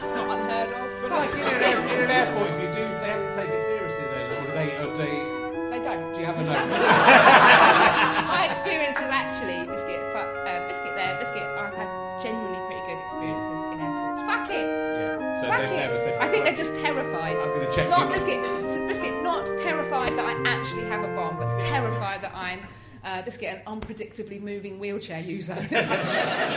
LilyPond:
<<
  \new Staff \with { instrumentName = "trumpet" } { \time 4/4 \tempo 4 = 87 d''2 e''4 fis''4~ | fis''4 e''2 fis''4 | gis''1 | a''4 gis''4 e''4 f''4~ |
f''4 ais''2.~ | ais''8 gis''8 g''4 gis''8 g''8 f''4 | dis''2 d''4 dis''4 | d''4 c''2 d''4 | }
  \new Staff \with { instrumentName = "horn" } { \time 4/4 b'2 cis''4 d''4~ | d''4 cis''2 b'4~ | b'1 | cis''4 dis''4 cis''2~ |
cis''2. dis''4 | f''4 dis''4. c''8 d''4 | ais'4 c''4 g'4. a'8 | ais'2 a'4 ais'4 | }
  \new Staff \with { instrumentName = "trombone" } { \time 4/4 d'4 g'2 a'4~ | a'2~ a'8 gis'8 fis'4 | e'1~ | e'4 dis'4 gis'2~ |
gis'4 fis'2. | f'4 ais'4 dis'4 ais'8 gis'8 | g'4 f'2 dis'8 f'8 | g'2 f'2 | }
  \new Staff \with { instrumentName = "tuba" } { \time 4/4 g2 fis8 e8 d4 | fis8 g8 a4 cis'4 dis'4 | e'2 e4 e'8 dis'8 | cis'4 c'4 cis'2 |
cis4 fis4 fis'4 dis'4 | d'4 dis'4 c'8 gis8 ais4 | dis4 a4 b4 c'4 | g8 f8 dis8 c8 f4 ais,4 | }
>>